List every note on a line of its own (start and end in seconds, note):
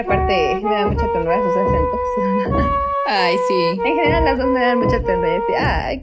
0.04 0.61 F#4
0.61 0.92 G#4
0.95 1.25 A#4
1.25 2.48 B4
2.48 3.11 C#5
3.13 3.75 B4
3.75 4.38 A#4
4.39 5.01 B4
5.01 5.62 A#4